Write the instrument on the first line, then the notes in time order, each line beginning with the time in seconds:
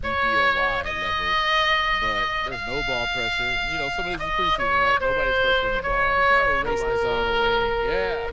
oboe
0.03 C#5
0.84 D#5
2.50 F5
4.19 D#5
4.58 C#5
5.00 C5
5.83 C#5
6.65 A#4